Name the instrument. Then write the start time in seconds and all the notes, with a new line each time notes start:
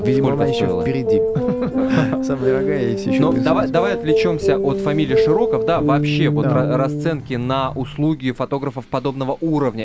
tuba
0.00 G#3
0.36 A#3
1.04 A3
1.37 B3
1.73 C4
2.40 G3
3.06 C4
3.73 A#3
4.05 A3
4.41 G3
5.09 A3
5.77 D3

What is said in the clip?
Видимо, Сколько она стоила? еще впереди. Самая дорогая и все еще. Ну, давай, давай отвлечемся от фамилии Широков. Да, вообще, вот да. расценки на услуги фотографов подобного уровня.